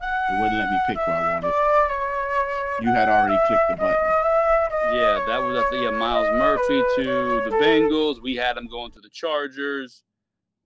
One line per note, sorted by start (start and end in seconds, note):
0.00 0.94 F#5
0.94 1.41 E5
1.42 1.89 D5
1.89 2.82 C#5
2.84 3.28 F#5
3.28 3.75 E5
3.78 4.22 D#5
4.22 4.69 E5
4.70 5.15 D#5
5.15 6.09 C#5
6.11 6.56 D#5
6.56 7.03 B4
7.05 7.50 C#5
7.50 7.97 A4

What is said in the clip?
It wouldn't let me pick who I wanted. You had already clicked the button. Yeah, that was I think yeah, Myles Murphy to the Bengals. We had him going to the Chargers.